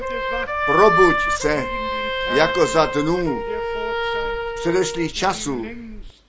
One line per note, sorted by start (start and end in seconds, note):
0.00 0.46 C5
0.46 1.38 D5
1.40 3.24 C5
3.25 5.10 A#4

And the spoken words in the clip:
probuď se jako za dnů předešlých časů